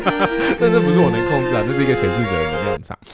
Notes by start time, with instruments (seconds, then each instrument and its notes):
0.00 cello A#3, viola D4, violin A#4 G5
0.29 viola E4
0.58 cello F3, viola F4, violin A4 A5
1.13 cello F4, violin C5
1.41 cello D#4
1.67 cello C#4, violin G#4 F5
1.96 cello C4
2.21 cello A#3, viola A#4, violin C#5
2.50 viola G#4, violin C5